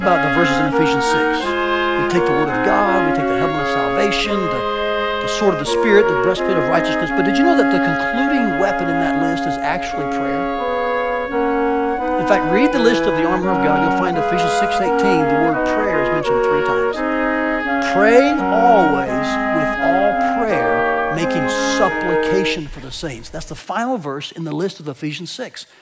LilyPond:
<<
  \new Staff \with { instrumentName = "flute" } { \time 4/4 \tempo 4 = 85 f''4 fis''4 gis''4 fis''4 | f''2 dis''2 | cis''4 dis''4 f''2~ | f''1 |
fis''2 gis''4 fis''4 | f''4 fis''8 f''8 dis''4 cis''4 | dis''4 f''4 fis''4 dis''4 | f''4 cis''4 c''4 ais'4 | }
  \new Staff \with { instrumentName = "oboe" } { \time 4/4 gis'4 ais'4 c''4 cis''8 gis'8~ | gis'8 cis''4. c''2 | ais'4 gis'2.~ | gis'2 cis''2~ |
cis''4 b'2 ais'4 | b'4 ais'8 gis'8 fis'8 gis'8 ais'4 | gis'2 ais'4 gis'4~ | gis'4 g'4 gis'2 | }
  \new Staff \with { instrumentName = "clarinet" } { \time 4/4 cis'4. dis'8 f'4. dis'8 | f'8 fis'8 gis'2. | f'8 fis'8 f'8 dis'8 cis'2~ | cis'2 gis'2 |
cis'4 dis'4 e'8 dis'8 cis'4 | gis'4 cis'4 dis'8 f'8 fis'4 | dis'4 cis'2 c'4 | cis'8 c'8 ais4 c'8 cis'8 dis'4 | }
  \new Staff \with { instrumentName = "bassoon" } { \time 4/4 cis'8 c'8 ais4 gis4 ais8 c'8 | cis'4 cis4 gis2 | ais4 c'4 cis'2 | cis2 cis'4 b4 |
ais4 b4 e4 fis4 | gis4 ais4 b4 ais4 | c'4 cis'4 fis4 gis4 | cis4 dis4 gis4 dis4 | }
>>